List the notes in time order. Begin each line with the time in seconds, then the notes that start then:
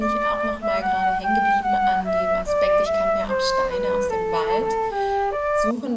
0.00 D5
0.61 E5
0.81 F#5
1.22 G5
1.62 F#5
2.04 E5
2.46 D5
2.85 E5
3.28 C5
3.69 B4
4.09 A4
4.90 G4
5.31 D5